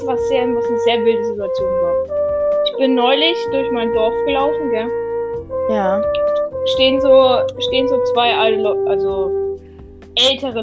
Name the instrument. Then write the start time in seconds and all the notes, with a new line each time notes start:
horn
0.00 A#4
1.39 C5
2.08 D5
2.73 A#4
5.49 C5
5.82 D5
6.51 C5
7.55 B4
8.24 G4